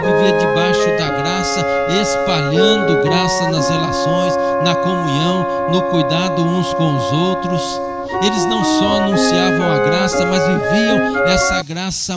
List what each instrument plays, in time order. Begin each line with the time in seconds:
0.00 tuba G#3, trombone D#4, horn C5, trumpet G#5
0.54 trombone G#4
0.78 trumpet D#5
1.02 tuba C#4, horn C#5, trumpet F5
2.53 tuba A3, trombone C#4, trumpet F#5
2.81 tuba G#3
3.04 tuba F#3, trombone F#4, trumpet A#5
3.53 tuba C#4, trombone F4, trumpet G#5
8.07 trombone F#4, tuba F#4, trumpet A#5
8.36 tuba F4
8.58 tuba D#4, horn D#5
8.88 tuba C#4
9.11 tuba C4, trombone G#4, trumpet G#5
9.59 tuba G#3, horn C5, trumpet F#5
10.10 tuba C#4, horn C#5, trumpet F5
10.32 trumpet F#5
10.59 horn D#5, trumpet G#5
10.87 tuba C4
11.12 tuba C#4, horn C#5, trumpet F5
11.39 trombone F#4